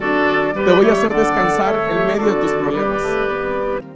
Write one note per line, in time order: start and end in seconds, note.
0.00 0.54 D4
0.00 0.53 F#4
0.00 0.54 A4
0.00 0.80 D5
0.54 1.07 G3
0.54 1.09 G4
0.54 0.82 B4
0.81 1.09 C#5
0.81 1.09 E5
1.07 1.62 D3
1.07 1.91 A4
1.07 1.64 D5
1.07 1.64 F#5
1.63 2.18 A3
1.63 2.17 C#5
1.63 2.15 E5
1.92 2.18 G4
2.15 2.73 D3
2.15 2.73 F#4
2.15 2.71 A4
2.15 3.79 D5
2.73 3.00 G3
2.73 3.80 G4
2.73 3.80 B4
3.02 3.27 A3
3.27 3.80 B3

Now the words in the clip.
te voy a hacer descansar en medio de tus problemas.